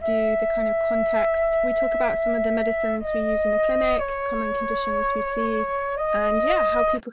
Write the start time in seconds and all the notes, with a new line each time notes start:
0.00 E5
3.00 D#5
3.99 C#5
5.97 D#5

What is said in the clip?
do, the kind of context. We talk about some of the medicines we use in the clinic, common conditions we see, and yeah, how people